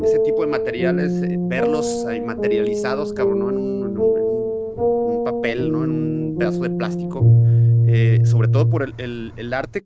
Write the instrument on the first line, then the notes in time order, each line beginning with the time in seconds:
tuba
0.00 A3
0.78 F3
1.57 A#3
2.36 G#3
3.16 G3
3.96 A3
4.77 A#3
5.58 D#3
6.35 F3
7.20 A#2